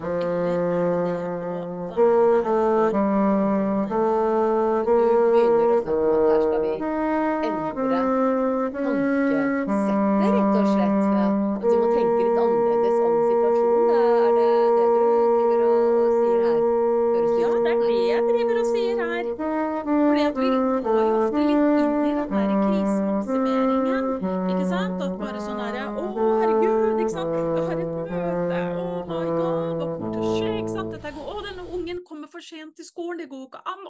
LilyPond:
\new Staff \with { instrumentName = "bassoon" } { \time 4/4 \tempo 4 = 62 f2 ais8 a8 g4 | a4 ais4 dis4 dis'4 | c'4 cis'4 g2 | ais1~ |
ais1 | dis'8 d'8 c'8 a8 d'4 g4 | c'4 fis4 gis4 a4 | e4 f4 e4 a,4 | }